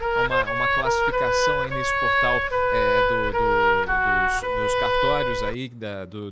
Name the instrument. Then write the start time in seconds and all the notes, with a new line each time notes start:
oboe
0.00 A#4
0.30 C5
0.46 C#5
0.84 A#4
1.12 B4
1.70 C#5
2.50 B4
3.32 A#4
3.86 F#4
4.42 B4